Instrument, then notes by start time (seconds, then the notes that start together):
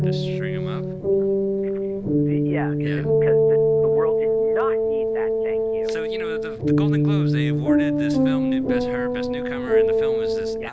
tuba
0.00 F#3
1.03 G3
2.05 D3
3.03 A3
6.61 D3
7.65 D4
8.14 C4
8.66 B3
9.67 A3